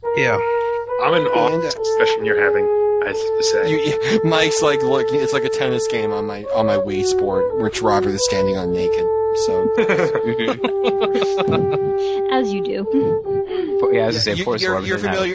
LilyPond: \new Staff \with { instrumentName = "horn" } { \time 4/4 \tempo 4 = 136 ais'2 b'2 | a'4 gis'2 a'4~ | a'1~ | a'2~ a'8 cis''4 fis'8~ |
fis'8 b'8 a'8 fis'4 b'4 a'8~ | a'1 | g'1~ | g'4 a'4 g'8 fis'8 g'4 | }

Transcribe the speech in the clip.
Yeah. I'm in awe And, of uh, the discussion you're having. I have to say. You, you- Mike's like, look, it's like a tennis game on my on my Wii Sport, which Robert is standing on naked. So As you do. Yeah, as I was Yeah, gonna say, you- poor you're- Robert you're doesn't have a